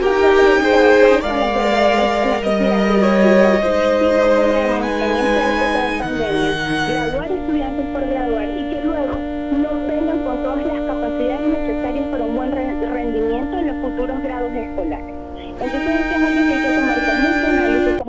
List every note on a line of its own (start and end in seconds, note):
0.00 1.23 D#4
0.00 0.60 G4
0.00 0.60 A#4
0.00 1.21 G5
0.60 1.20 G#4
0.60 1.21 C5
1.21 2.41 G#3
1.21 3.61 A#4
1.21 2.41 D5
1.21 2.42 F5
2.41 3.60 G3
2.41 4.82 D#5
2.41 3.02 D#5
3.02 3.62 C#5
3.60 6.00 G#3
3.60 7.22 D#4
3.60 4.81 C5
4.81 6.01 B4
4.81 6.02 G#5
6.01 7.21 D#3
6.01 17.99 A#4
6.01 7.20 F#5
7.20 15.61 A#3
7.20 15.61 D4
7.20 15.60 F5
15.61 17.41 D#4
15.61 16.82 D#4
15.61 17.99 G5
16.83 17.99 D4
17.45 17.99 F4